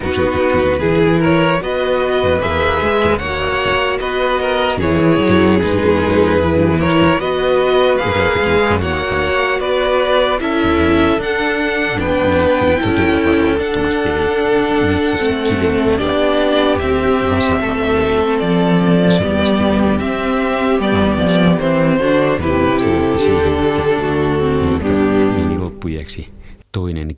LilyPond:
<<
  \new Staff \with { instrumentName = "violin" } { \time 4/4 \tempo 4 = 75 b'4. cis''8 dis''4 e''4 | fis''4 dis''4 cis''4 b'4~ | b'8 cis''8 dis''4 f''4 fis''4 | d''4 e''4 fis''4 g''4~ |
g''4 fis''2. | d''4 e''2 d''4~ | d''4 e''4 d''4 c''4 | b'8 a'2~ a'8 g'4 | }
  \new Staff \with { instrumentName = "violin" } { \time 4/4 fis'4 gis'8 ais'8 b'2 | cis''4 b'8 ais'8 gis'2~ | gis'8 ais'8 b'2 cis''4 | b'4 a'2 b'4 |
a'1 | g'2 a'2 | g'2.~ g'8 fis'8 | g'2 fis'4 d'4 | }
  \new Staff \with { instrumentName = "viola" } { \time 4/4 dis'4 e'4 fis'4 gis'4 | fis'2 e'4 dis'4 | e'4 fis'4 gis'4 fis'4~ | fis'4 e'4 d'2 |
e'4 d'2 c'4 | d'4 c'2. | b4 c'4 b4 c'8 d'8 | e'4 d'4. c'8 b4 | }
  \new Staff \with { instrumentName = "cello" } { \time 4/4 b4 e4 b4 ais8 gis8 | ais4 b4 e8 fis8 gis4 | e4 b4 ais8 gis8 ais4 | b4 cis'4 d'4 b4 |
cis'4 d'2 a4 | b4 c'4 a4 f4 | g4 c'4 g8 f8 e8 d8 | c4 d4 d,4 g,4 | }
>>